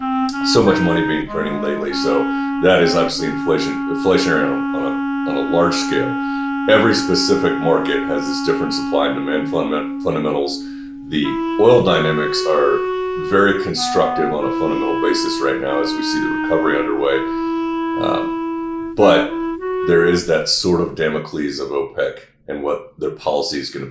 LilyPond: \new Staff \with { instrumentName = "clarinet" } { \time 4/4 \tempo 4 = 95 c'8 cis'8 dis'4 gis4 cis'4~ | cis'8 c'8 cis'2.~ | cis'1~ | cis'1~ |
cis'4.~ cis'16 e'4 fis'4~ fis'16~ | fis'4.~ fis'16 b4 e'4~ e'16~ | e'8. dis'2~ dis'16 e'4~ | e'2 d'8 e'8 fis'4 | }